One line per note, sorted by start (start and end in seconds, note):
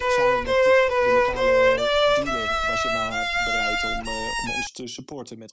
0.00 0.45 B4
0.46 0.89 C5
0.89 1.33 B4
1.36 1.77 C5
1.77 2.22 D5
2.26 3.11 E5
3.11 4.00 F5
4.05 4.47 A#5
4.47 4.67 G#5